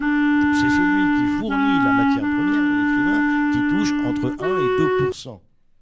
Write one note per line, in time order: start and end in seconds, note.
0.00 1.43 D4
1.47 2.20 C#4
2.20 4.39 D4
4.39 5.12 F#4